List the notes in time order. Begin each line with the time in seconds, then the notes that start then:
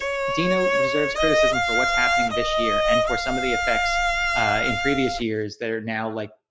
0.00 C#5
1.15 D#5
1.52 F5
2.30 D#5
3.07 F5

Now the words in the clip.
Dino deserves criticism for what's happening this year and for some of the effects uh, in previous years that are now like